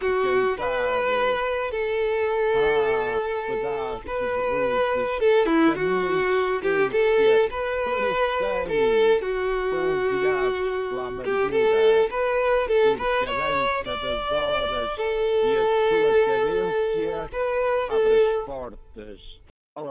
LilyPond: \new Staff \with { instrumentName = "violin" } { \time 4/4 \tempo 4 = 104 fis'4 b'2 a'4~ | a'2. b'4~ | b'4 a'8 e'8 fis'4. g'8 | a'4 b'2 a'4 |
fis'2.~ fis'8 g'8 | a'4 b'4 a'8 b'8 cis''4 | d''2 a'2~ | a'2 b'4 a'4 | }